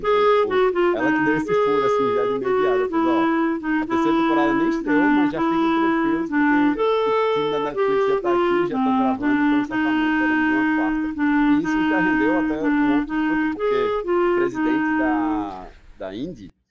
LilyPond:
\new Staff \with { instrumentName = "clarinet" } { \time 4/4 \tempo 4 = 124 gis'4 fis'8 f'8 dis'4 gis'4~ | gis'4 fis'4 e'4. dis'8 | e'2 d'4 e'4~ | e'4 d'4 a'2 |
g'4 f'4 c'4 d'4 | dis'2. d'4 | dis'2 d'4 dis'4 | gis'4 f'4 dis'2 | }